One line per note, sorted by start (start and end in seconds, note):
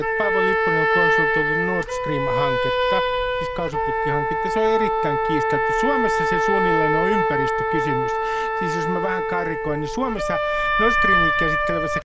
0.00 1.85 A4
1.87 3.72 B4
3.72 10.17 A4
10.17 12.01 D5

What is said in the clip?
että Paavo Lipponen on konsultoinut Nord Stream-hanketta, siis kaasuputkihanketta. Se on erittäin kiistelty. Suomessa se suunnilleen on ympäristökysymys. Siis jos mä vähän karikoin, niin Suomessa Nord Streamin käsittelevässä